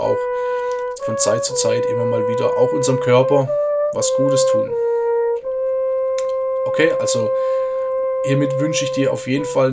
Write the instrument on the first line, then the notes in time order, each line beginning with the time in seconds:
horn
0.01 B4
0.98 C#5
1.49 B4
3.19 C5
3.46 D5
3.96 C5
4.67 A#4
5.43 C5
9.34 B4